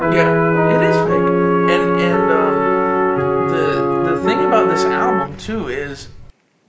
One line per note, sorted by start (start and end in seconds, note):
0.00 1.05 E3
0.00 0.53 E4
0.00 2.64 G#4
0.00 1.06 B4
0.55 1.08 D#4
1.07 2.11 F3
1.07 5.30 C#4
1.07 2.11 C#5
2.11 3.16 F#3
2.11 3.16 A4
2.64 3.69 F#4
3.16 4.21 C#3
3.16 4.22 G#4
3.72 4.21 F4
4.21 5.26 F#3
4.21 5.26 F#4
4.21 5.29 A4